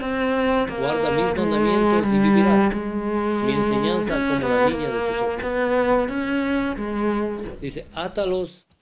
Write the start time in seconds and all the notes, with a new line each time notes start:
0.00 C4
0.68 A#3
1.36 G#3
2.03 G3
2.72 G#3
4.09 C#4
4.41 B3
4.71 A#3
5.42 B3
6.08 C#4
6.76 G#3